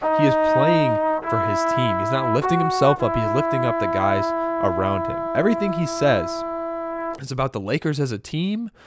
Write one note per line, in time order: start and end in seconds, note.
0.02 1.22 D#4
1.22 2.41 E4
2.41 2.98 F#4
2.98 7.18 E4